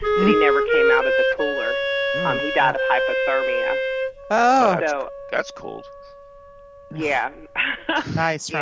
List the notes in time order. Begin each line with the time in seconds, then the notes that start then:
0.02 G#4
0.67 A#4
0.99 C5
1.38 C#5
2.75 C5
4.11 C#5